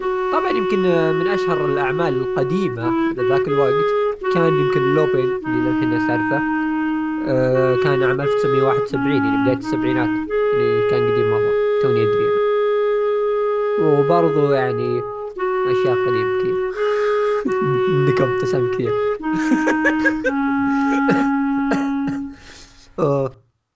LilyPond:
\new Staff \with { instrumentName = "clarinet" } { \time 4/4 \tempo 4 = 86 fis'1 | e'8 fis'8 gis'4 fis'4.~ fis'16 dis'16~ | dis'2~ dis'8. fis'4 gis'16~ | gis'8. cis'4 dis'4 gis'4~ gis'16~ |
gis'1~ | gis'2 fis'2 | gis'4 fis'2 gis'8 dis'8~ | dis'4 cis'2. | }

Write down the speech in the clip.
طبعا يمكن آه، من أشهر الأعمال القديمة ذاك الوقت. كان يمكن لوبين اللي للحين الناس تعرفه آه، كان عام 1971 يعني بداية السبعينات يعني كان قديم مرة توني أدري أنا. وبرضو يعني أشياء قديمة كثير. نكب تسامي كثير. آه،